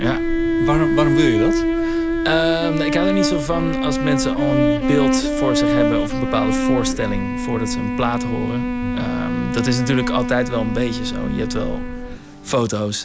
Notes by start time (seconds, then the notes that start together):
0.00 E4
2.60 D4
3.51 C4
4.37 D4
4.80 C4
5.22 D4
6.09 C4
6.96 B3